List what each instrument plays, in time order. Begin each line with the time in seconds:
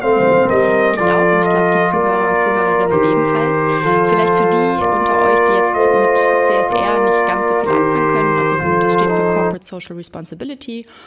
0.00 tuba A3, trombone C4, horn C5, trumpet F5
0.47 tuba G3, horn A#4, trumpet D#5
0.96 tuba F3, trombone F4, horn A4, trumpet D5
1.44 trumpet D#5
1.92 tuba A#3, horn A#4, trumpet D5
2.90 tuba D#3, trombone G4, trumpet C5
3.81 tuba F3, trombone F4, horn A4
4.77 tuba A#3, horn A#4, trumpet D5
5.74 tuba A3, horn C5, trumpet D#5
6.69 tuba A#3, horn A#4, trumpet D5
7.65 tuba D#3, trombone G4, trumpet C5
8.58 tuba F3, trombone F4, horn A4
9.08 trombone D#4